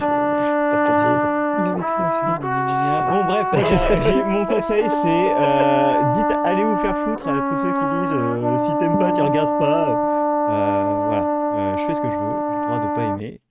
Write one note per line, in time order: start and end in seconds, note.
0.00 1.78 D4
1.81 2.41 E4
2.41 3.60 F#4
3.60 4.79 E4
4.79 7.19 D4
7.19 8.39 C#4
8.39 13.19 D4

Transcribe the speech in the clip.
tu passes ta vie. là. Il avait que ça à. Bon bref, moi, mon conseil c'est euh, dites allez vous faire foutre à tous ceux qui disent euh, si t'aimes pas tu regardes pas. Euh, voilà, Euh, je fais ce que je veux, j'ai le droit de pas aimer